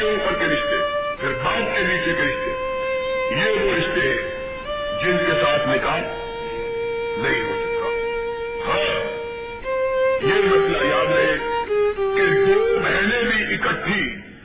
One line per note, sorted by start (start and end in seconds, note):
0.00 1.17 D5
1.17 4.64 C5
4.64 5.81 D5
5.83 9.61 A#4
9.63 10.21 C5
10.21 10.77 G4
10.77 11.35 C5
11.37 11.66 A#4
11.67 11.95 G#4
11.95 13.12 G4